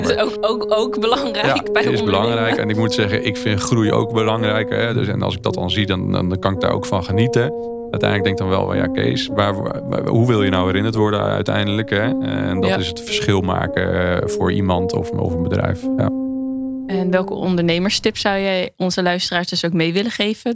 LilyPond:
\new Staff \with { instrumentName = "tuba" } { \time 4/4 \tempo 4 = 110 gis2 cis'4 gis4 | ais4 b2 ais4 | b4 b,4 fis2 | b4 ais4. gis8 ais4 |
c'4 cis'2 c'4 | gis4 cis'4 c'4 ais4 | gis4 cis'4 gis4 ais4 | b4 c'2 g4 | }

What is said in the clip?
Dat is ook, ook, ook belangrijk bij is belangrijk. En ik moet zeggen, ik vind groei ook belangrijk. Hè? Dus, en als ik dat dan zie, dan, dan, kan ik daar ook van genieten. Uiteindelijk denk ik dan wel, van, ja Kees, waar, waar- hoe wil je nou herinnerd worden uiteindelijk? Hè? En dat Ja. is het verschil maken eh, voor iemand of, of een bedrijf. Ja. En welke ondernemerstips zou jij onze luisteraars dus ook mee willen geven?